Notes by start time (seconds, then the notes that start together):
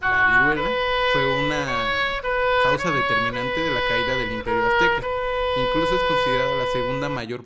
0.01 F#4
0.55 B4
1.66 C#5
2.23 B4
2.78 C#5
3.32 B4
4.46 A#4
5.02 B4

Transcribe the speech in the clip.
la viruela fue una causa determinante de la caída del imperio azteca. Incluso es considerada la segunda mayor